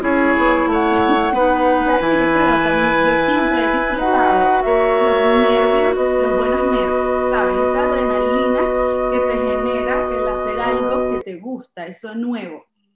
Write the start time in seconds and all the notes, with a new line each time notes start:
0.00 C#4 E4 G#4 C#5
0.37 B3
0.66 A3 C#5
0.72 F#5
1.33 B3 D#4 B4
1.99 E3 E4 G#5
3.34 E4
3.95 D#4 F#5
4.02 F#4
4.62 A#3 C#5 E5
5.95 B3 B4 D#5
10.60 B2